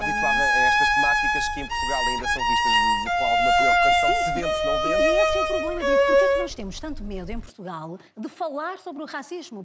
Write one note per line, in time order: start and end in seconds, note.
0.00 1.69 G#5
1.69 2.20 A#5
2.23 2.38 G#5
2.38 3.06 A#5
3.06 4.42 F5
4.42 5.78 D#5
5.80 6.48 C#5